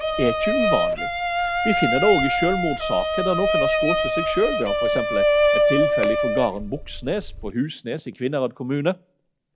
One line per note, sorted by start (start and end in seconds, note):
0.00 0.92 D#5
0.97 2.79 F5
2.79 4.64 D#5
4.66 6.50 D5